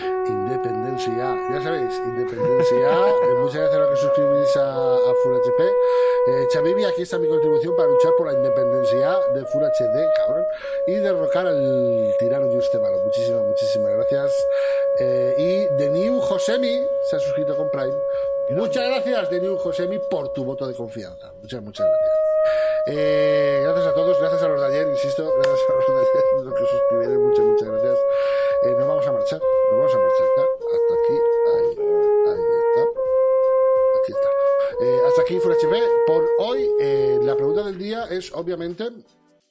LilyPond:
\new Staff \with { instrumentName = "horn" } { \time 4/4 \tempo 4 = 51 fis'2 b'4 cis''4 | b'2 ais'8 b'8 cis''4 | dis''4 cis''2.~ | cis''1~ |
cis''2~ cis''8 dis''4 cis''8~ | cis''4. c''4 cis''8 gis'8 cis''8~ | cis''4 c''4 ais'4 gis'8 ais'8 | c''4 cis''8 b'8 ais'4 gis'4 | }